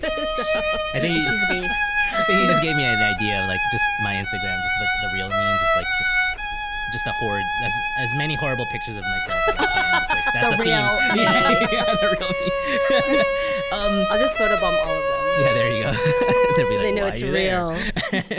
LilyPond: \new Staff \with { instrumentName = "violin" } { \time 4/4 \tempo 4 = 113 dis''2 fis''4 gis''4 | e''4 fis''4 gis''2 | fis''2 e''4 fis''4 | gis''1~ |
gis''4 fis''8 e''8 fis''4 gis''4 | fis''4 e''4 dis''4 cis''4~ | cis''2 dis''4 e''8 dis''8 | cis''2 b'2 | }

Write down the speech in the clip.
so. I think you, she's a beast I think you just gave me an idea of like just my Instagram, just but the real me, and just like just just a horde as as many horrible pictures of myself as I can. Just like that's The the real theme. me. Yeah, yeah, the real me. I'll just photobomb all of them. Yeah, there you go. They'll be like, they know "Why it's are you real.